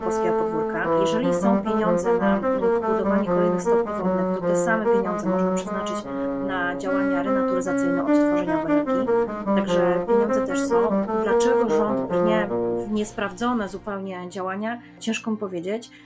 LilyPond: \new Staff \with { instrumentName = "bassoon" } { \time 4/4 \tempo 4 = 149 a2 e4 f8 g8 | a8 f8 ais8 g8 c'8 ais8 a8 g8 | f4 ais8 gis8 fis4 f4 | ais8 gis8 fis4 gis4 cis4~ |
cis4 cis'4 c'4 cis'4 | d'4 dis'8 d'8 c'8 ais8 gis8 g8 | f4 ais8 c'8 cis'8 ais8 g8 a8 | ais4 dis8 c8 f4 ais,4 | }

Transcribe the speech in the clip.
polskiego podwórka. Jeżeli są pieniądze na budowanie kolejnych stopni wodnych, to te same pieniądze można przeznaczyć na działania renaturyzacyjne, odtworzeniowe rzeki. Także pieniądze też są. Dlaczego rząd brnie w niesprawdzone zupełnie działania, ciężko mi powiedzieć.